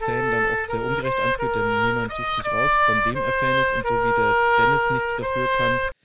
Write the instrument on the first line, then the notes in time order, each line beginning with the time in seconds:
oboe
0.00 A4
0.68 A#4
1.03 C5
1.38 A#4
2.09 D#5
2.43 D5
3.14 C5
3.83 A#4
5.21 C5